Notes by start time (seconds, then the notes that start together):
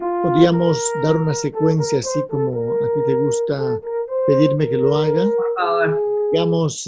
0.00 F4
0.51 A#4
1.53 A4
1.78 A#4
2.03 C5
2.29 A4
2.52 A#4
3.57 A4
3.83 A#4
4.08 C5
4.58 A#4
5.59 G#4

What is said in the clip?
podríamos dar una secuencia así como a ti te gusta pedirme que lo haga. Por favor. Digamos.